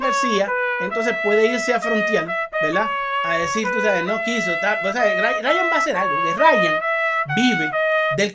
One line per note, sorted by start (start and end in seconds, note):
0.00 0.44 C#5
0.46 0.90 B4
0.90 1.81 E5
1.81 2.26 D#5
2.27 2.49 E5
2.52 2.72 D#5
2.72 3.63 C#5
3.63 4.06 B4
4.06 4.97 E5
4.98 5.43 D#5
5.45 5.90 E5
5.93 6.37 C#5
6.37 6.81 D#5
6.81 7.26 E5
7.28 7.72 F#5
7.72 8.17 D#5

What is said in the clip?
García entonces puede irse a frontear, ¿verdad? A decir, tú sabes, no quiso. O sea, Ryan va a hacer algo, porque Ryan vive del